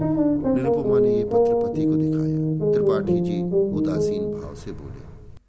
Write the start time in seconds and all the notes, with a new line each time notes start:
0.00 D#4
0.16 D4
0.43 C4
0.64 A#3
0.83 G#3
1.31 A#3
1.73 D#3
2.60 G#3
2.81 G3
3.06 F3
3.51 G3
3.71 D#3
3.93 G#3